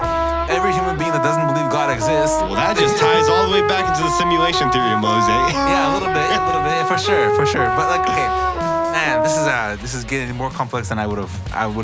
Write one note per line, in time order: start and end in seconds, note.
0.00 0.49 E4
0.49 0.98 F#4
0.98 1.99 E4
1.99 2.49 D#4
2.53 2.75 E4
2.75 2.98 G#4
2.98 3.48 A4
3.50 3.76 G#4
3.77 4.01 F#4
4.01 4.51 F4
4.52 5.02 F#4
5.04 5.52 F4
5.52 6.02 C#4
6.03 7.04 F#4
7.04 7.54 G#4
7.57 8.55 F#4
8.55 9.04 E4
9.04 9.55 D#4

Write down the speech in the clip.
every human being that doesn't believe God exists. Well, that just ties all the way back into the simulation theory, of Mose. Yeah, a little bit, a little bit, for sure, for sure. But like, okay, man, this is uh, this is getting more complex than I would have, I would